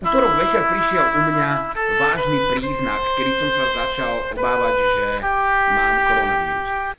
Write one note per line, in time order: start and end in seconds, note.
0.04 1.75 E4
1.75 2.15 A4
2.15 2.59 B4
2.61 4.35 C5
4.36 5.21 B4
5.21 6.94 G4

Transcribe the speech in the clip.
útorok večer prišiel u mňa vážny príznak, kedy som sa začal obávať, že mám koronavírus.